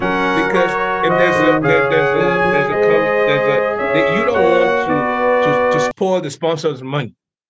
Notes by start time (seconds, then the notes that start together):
0.00 F#3 C#4 A#4 F#5
0.53 F#4 C#5
1.06 F3 C5 D#5
1.35 D#3
1.61 C#3 G#4 C#5 F5
1.90 F#5
2.16 F3 G#5
2.43 F#3
2.70 G#3 C5 D#5
3.76 C#4 C#5 E5
4.33 A#3 F#4 F#5
4.87 B3 B4 D5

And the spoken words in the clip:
because if there's a there, there's a there's a come there's a that you don't want to to to spoil the sponsors' money